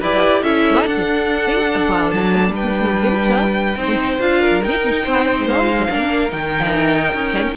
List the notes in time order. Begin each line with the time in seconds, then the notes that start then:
0.00 E4 G4 B4 D5
0.42 C#4 E4 A4 E5
0.83 D4 F#5
2.10 F#3 A5
2.49 G3 B4
2.55 G5
3.75 C4 D#4 C5
4.20 D4 F4 F5
4.41 A#4
4.63 D#4 G5
5.04 C4 C5
5.45 G#3 F5
5.89 A#3 D4 A#4
6.29 D#3 D#4 G5
6.73 D#4
7.14 C#4